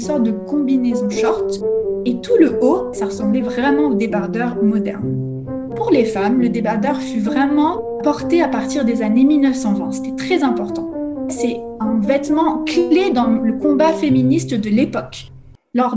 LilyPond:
\new Staff \with { instrumentName = "tuba" } { \time 4/4 \tempo 4 = 132 fis2 b8 a8 g8 a8 | g8 fis8 g8 a8 b8 g8 c'8 b8 | a8 g8 f4 g4 c4 | c'8 ais8 a8 g8 f4 c'4 |
d'8 c'8 ais4 c'2~ | c'2. f'8 e'8 | d'8 c'8 ais4 c'8 d'8 dis'4 | b4 c'4 g4 c4 | }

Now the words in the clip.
sorte de combinaison short, et tout le haut, ça ressemblait vraiment aux débardeurs modernes. Pour les femmes, le débardeur fut vraiment porté à partir des années 1920. C'était très important. C'est un vêtement clé dans le combat féministe de l'époque. Lors